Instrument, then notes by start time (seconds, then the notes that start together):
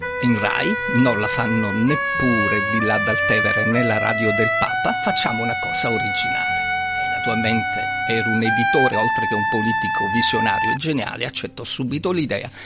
trumpet
0.01 B4
1.87 C#5
2.79 D5
3.73 E5
4.67 F#5
8.43 G5
8.91 A5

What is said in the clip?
in Rai, non la fanno neppure di là dal Tevere nella radio del Papa, facciamo una cosa originale. Naturalmente ero un editore oltre che un politico visionario e geniale, accettò subito l'idea